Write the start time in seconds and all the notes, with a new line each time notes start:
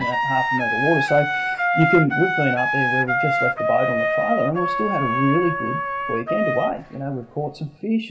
0.00 B5
0.12 A#5
0.59 G#5
1.08 F#5
1.57 F5
2.09 F#5
2.56 G#5
3.07 F5
3.57 D#5
4.54 C#5
6.26 D#5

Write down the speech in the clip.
you know, half a metre of water. So you can. We've been up there where we've just left the boat on the trailer, and we've still had a really good weekend away. You know, we've caught some fish.